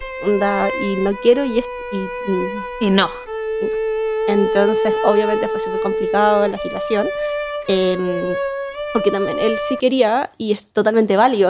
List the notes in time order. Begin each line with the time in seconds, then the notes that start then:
0.00 C5
1.10 B4
3.26 A4
6.56 D5
7.65 C#5
8.74 D5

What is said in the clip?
Onda, y no quiero y, es, y mm, Y no. Entonces, obviamente fue súper complicado la situación. em, porque también él sí quería y es totalmente válido.